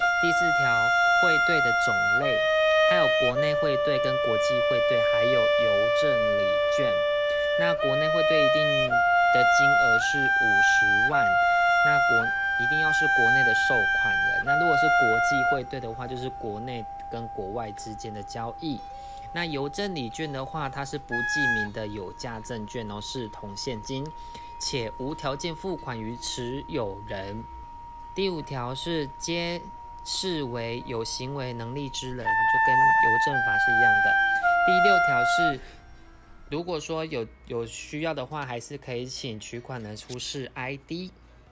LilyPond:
\new Staff \with { instrumentName = "clarinet" } { \time 4/4 \tempo 4 = 54 f''2 dis''4 d''4~ | d''2. dis''4 | f''4 g''4 f''4 g''4~ | g''4 f''4 g''2~ |
g''2. gis''8 ais''8~ | ais''1~ | ais''1~ | ais''4 a''4 g''4 f''4 | }